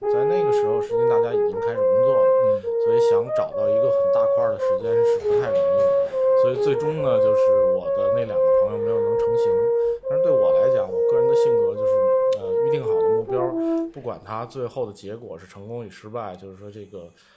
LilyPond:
\new Staff \with { instrumentName = "horn" } { \time 4/4 \tempo 4 = 138 gis'2 ais'4 gis'8 ais'8 | c''2 ais'4. dis''8 | cis''2~ cis''8 c''8 ais'4 | gis'8 cis''4. c''4 gis'8 ais'8 |
c''2 cis''4 c''4 | ais'2. c''4~ | c''4 ais'2 c''4~ | c''8 ais'4 a'4 g'16 f'16 e'4 | }